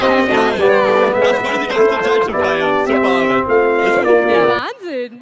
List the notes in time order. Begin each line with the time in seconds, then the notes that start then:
0.00 C4 G4 D#5
0.27 A3 F#4
0.57 G3 B3 G4 D5
0.85 A4
1.13 G#3 B4 E5
1.70 A3 E4 A4 C5
2.00 F4
2.31 B3 E4 G4 D5
2.59 D4
2.86 C4 E5
3.47 A3 F4 F5
4.03 A#3 D5